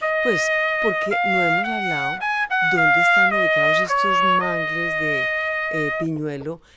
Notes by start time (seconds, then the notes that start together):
0.01 D#5
1.10 F5
1.64 F#5
2.20 G#5
2.50 F#5
2.77 F5
3.31 D#5
3.88 C#5
4.40 D#5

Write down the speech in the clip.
pues porque no hemos hablado dónde están ubicados estos mangles de eh, Piñuelo